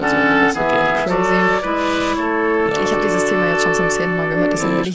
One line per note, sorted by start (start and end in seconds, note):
0.00 0.52 D3
0.00 0.53 C#4
0.00 0.53 A4
0.00 0.54 F#5
0.53 1.07 E3
0.53 1.07 B3
0.53 1.08 G#4
0.53 1.09 E5
1.07 1.61 F#3
1.07 1.61 F#4
1.07 1.61 A4
1.07 2.14 D5
1.61 2.16 G#3
1.61 2.71 E4
1.61 2.15 B4
2.14 2.70 A3
2.14 4.85 A4
2.14 2.68 C#5
2.69 4.32 D3
2.69 4.58 F#4
2.69 4.85 D5
4.32 4.58 D4
4.58 4.85 C4
4.58 4.85 E4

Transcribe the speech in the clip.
also, ne, dass du gerne Crazy. Na, Ich habe dieses Thema jetzt schon zum zehnten Mal gehört, deswegen Ja, bin ich